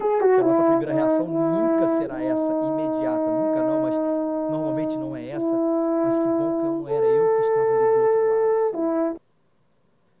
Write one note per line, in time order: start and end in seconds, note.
0.00 0.20 G#4
0.20 0.41 F#4
0.41 0.83 E4
0.83 1.25 D#4
1.25 2.08 E4
2.10 5.32 D#4
5.32 6.87 E4
6.87 8.73 A4
8.73 9.15 E4